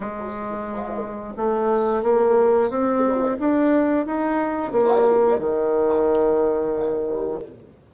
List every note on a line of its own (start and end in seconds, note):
0.00 1.34 G#3
1.36 2.02 A3
2.02 2.70 A#3
2.70 3.37 C4
3.39 4.05 D4
4.05 4.72 D#4
4.72 5.38 A#3
5.38 7.40 D#3